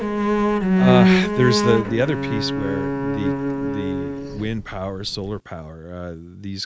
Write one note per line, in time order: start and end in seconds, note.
0.00 0.61 G#3
0.61 1.22 F#3
1.22 1.84 G#3
1.87 4.37 C#3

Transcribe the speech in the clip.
Uh, there's the the other piece where the the wind power, solar power, uh, these